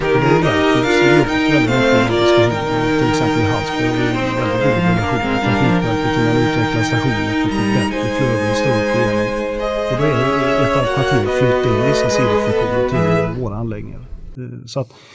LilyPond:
<<
  \new Staff \with { instrumentName = "violin" } { \time 4/4 \tempo 4 = 144 ais'4 dis''4 f''4 g''4 | f''4 d''4 g''2~ | g''2. f''4~ | f''2 g''2~ |
g''2 ais''4 gis''4~ | gis''2. dis''4 | e''2 fis''4 dis''4~ | dis''2. e''4 | }
  \new Staff \with { instrumentName = "violin" } { \time 4/4 g'8 gis'8 ais'2. | c''4 ais'2.~ | ais'2 c''2 | ais'1~ |
ais'2. c''4~ | c''1 | cis''2. b'4~ | b'1 | }
  \new Staff \with { instrumentName = "viola" } { \time 4/4 dis'8 f'8 g'4 f'4 dis'4 | c'4 f'4 dis'2~ | dis'1 | d'8 c'8 d'4 dis'2~ |
dis'1~ | dis'2. gis'4~ | gis'2 fis'2~ | fis'4 gis'4 a'8 fis'8 gis'4 | }
  \new Staff \with { instrumentName = "cello" } { \time 4/4 dis4 dis'4 d'4 dis'4 | a4 ais4 dis2~ | dis4 dis'8 d'8 c'8 ais8 gis8 f8 | ais8 gis8 g8 f8 dis2~ |
dis4 dis'4 g4 gis4~ | gis1 | cis'2 ais4 b4 | a4 gis4 b4 e4 | }
>>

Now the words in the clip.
Och det hjälper vi åt väldigt mycket i de diskussionerna. Till exempel i Hallsberg har vi en väldigt god relation med Trafikverket, hur man utvecklar stationer för att få bättre flöden, stråk igenom. Och då är eh, ett alternativ att flytta in vissa sidofunktioner till eh, våra anläggningar. Eh, så att